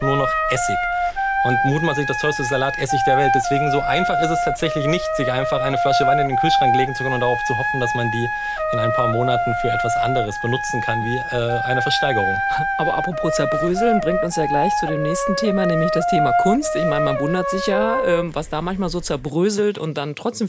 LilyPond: \new Staff \with { instrumentName = "flute" } { \time 4/4 \tempo 4 = 105 dis''4 f''4 g''4 gis''4~ | gis''4 g''4 f''2 | dis''2 f''4 g''4 | gis''2. dis''4 |
f''2 gis''2 | g''2. dis''4 | f''8 dis''8 gis''4 cis''4 dis''4 | f''4 dis''4 cis''4 c''4 | }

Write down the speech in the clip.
nur noch Essig und mutmaßlich das teuerste Salatessig der Welt. Deswegen so einfach ist es tatsächlich nicht, sich einfach eine Flasche Wein in den Kühlschrank legen zu können und darauf zu hoffen, dass man die in ein paar Monaten für etwas anderes benutzen kann, wie äh, eine Versteigerung. Aber apropos zerbröseln, bringt uns ja gleich zu dem nächsten Thema, nämlich das Thema Kunst. Ich meine, man wundert sich ja, ähm, was da manchmal so zerbröselt und dann trotzdem